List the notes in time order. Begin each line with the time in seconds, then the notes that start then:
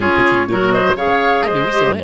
0.00 C#4 F4 G#4 C#5
0.50 F#3 F#4 A#4
0.70 C5 D#5
0.95 C#3 G#4 C#5 F5
1.44 G#3 C5 D#5
1.72 G4